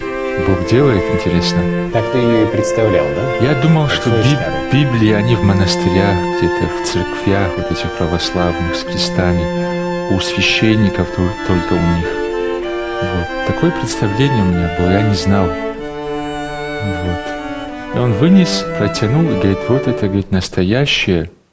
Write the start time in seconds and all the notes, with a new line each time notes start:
0.00 C4 E4 G4 C5
0.62 A3 A4
1.27 F3 F4
1.89 A#3 A#4 D5
2.49 A3 C5
3.15 F5
3.77 A#3 D5 G5
4.41 C4 E4 C5
5.05 F3 F4 A5
6.32 F4
6.64 E4
6.93 D4 D5
7.25 C4
7.57 A#3 G5
8.20 C4 E4 C5
8.84 F3 F4 A5
10.09 F4
10.44 G5
10.72 A5
11.06 E4
11.36 D4 E4 E5
11.67 C#4
12.00 D4 F4 A4
12.31 C4
12.62 A#3 D5 G5
13.27 C4 E4 C5
13.57 A#4
13.91 C#4 A4 A5
14.52 D4 F5
15.16 A3 C#4 E5
15.78 D3 D4 F#5
17.07 D4
17.38 C#4
17.68 B3 B4
18.02 A3
18.31 G3 E5
18.64 E3
18.92 A3 C#4 A4
19.25 D5
19.57 D3 F#4